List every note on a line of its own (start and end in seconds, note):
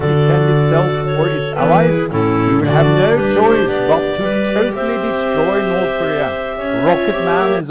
0.00 1.58 D3
0.00 1.57 F#4
0.00 1.83 A4
0.00 1.05 D5
1.06 1.54 C#5
1.54 2.11 E3
1.54 1.83 B3
1.54 2.07 B4
1.84 2.11 E4
1.84 2.09 G#4
2.09 2.63 A2
2.09 2.63 C#4
2.09 2.62 E4
2.09 2.64 A4
2.63 3.16 D3
2.63 4.19 D4
2.63 3.13 F#4
2.63 3.15 D5
3.13 3.41 G3
3.13 4.19 G4
3.13 3.42 B4
3.41 3.67 A3
3.41 3.68 C5
3.67 4.19 B3
3.67 4.73 D5
4.19 4.72 G3
4.19 6.83 G4
4.19 4.73 B4
4.74 6.57 C4
4.74 6.57 C5
4.74 7.61 E5
6.57 7.10 C#4
6.57 7.61 C#5
6.86 7.12 F4
7.10 7.36 C4
7.10 7.61 G4
7.37 7.61 A#3